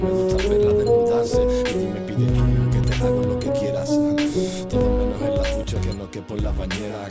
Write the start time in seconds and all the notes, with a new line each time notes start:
0.00 F#3
0.43 G#3
0.85 A#3
1.30 B3
1.73 F#3
2.15 B2
3.00 B3
3.45 C#4
3.87 D4
4.34 F#3
4.72 B3
5.20 C#4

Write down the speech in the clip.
Me gusta verla desnudarse. Y dime, pide tú que te hago lo que quieras. Todo menos en la que no que por la bañera.